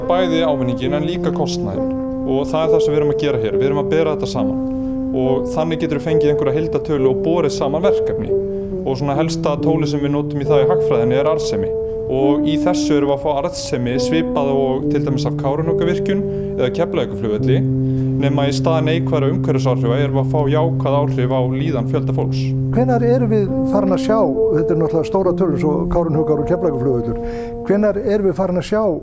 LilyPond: \new Staff \with { instrumentName = "tuba" } { \time 4/4 \tempo 4 = 69 c'4 f4 c'4 a4 | g4 c'4 b4 a4 | g4 a8 g8 fis8 e8 d4 | a2 d'4 cis'4 |
b4 d4 g2 | c1~ | c2. c'4 | a4 f4 ais2 | }